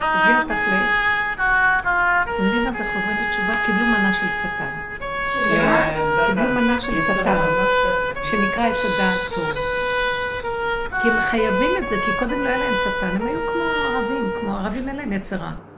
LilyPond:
\new Staff \with { instrumentName = "oboe" } { \time 4/4 \tempo 4 = 132 dis'4 gis'2 fis'4 | f'4 ais'4 gis'2~ | gis'2. cis''4~ | cis''4 ais'4 b'4 cis''4 |
b'2 cis''4 b'4~ | b'8 ais'8 b'2 ais'4 | fis'4 b'4 cis''4 b'4~ | b'4 ais'2. | }